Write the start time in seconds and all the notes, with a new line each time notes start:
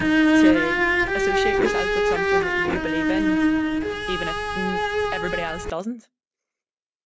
0.00 D#4
0.54 F4
1.07 G4
1.65 G#4
2.15 G4
2.42 F4
2.73 D#4
3.82 G#4